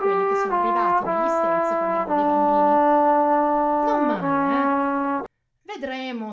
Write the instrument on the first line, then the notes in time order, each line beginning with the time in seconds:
trombone
0.00 G4
0.50 F4
1.05 E4
2.07 D4
4.18 C#4